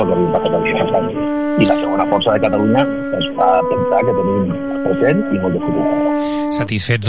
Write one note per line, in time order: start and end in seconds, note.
0.00 1.11 A3
1.12 2.23 D4
2.23 3.34 C#4
3.34 4.45 B3
4.46 5.57 C#4
5.57 6.67 D4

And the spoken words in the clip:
al que havia passat els darrers anys. I la segona força de Catalunya ens fa pensar que tenim present i molt de futur. Satisfets,